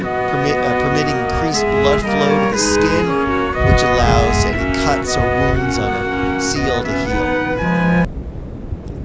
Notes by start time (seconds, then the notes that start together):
0.00 B3 F#4 D#5
1.03 A#3
1.51 G#3 G#4 E5
2.01 G3 A#3 A#4 D#5
2.27 C#5
2.52 G#3 D#4 G#4 B4
3.00 A#3 C#4
3.07 C#5
3.28 F#4
3.53 B3 D#5
4.02 G#3 G#4 E5
4.55 A#3 C#4 F#4
5.04 B3 D#5
5.55 A#3 C#4 F#5
5.81 B3
6.05 C#4
6.55 B3 D#5
6.83 C#4 E5
7.06 D#4 B4 F#5
7.57 F3 G#3 G#5